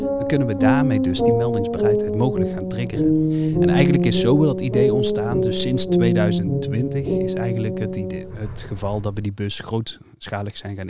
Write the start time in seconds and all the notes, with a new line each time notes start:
0.00 C#4
0.58 C4
1.18 A#3
1.76 G#3
2.34 F#3
2.95 D#3
3.55 F3
4.12 F#3
4.71 G#3
5.31 F#3
5.88 F3
6.46 C#3
7.09 F#3